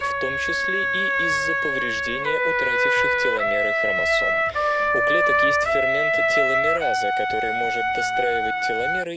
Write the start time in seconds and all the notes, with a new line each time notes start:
0.00 C#5
2.24 B4
3.39 E5
4.54 D5
5.65 E5
6.80 F#5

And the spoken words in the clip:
в том числе и из-за повреждения утративших теломеры хромосом. У клеток есть фермент теломераза, который может достраивать теломеры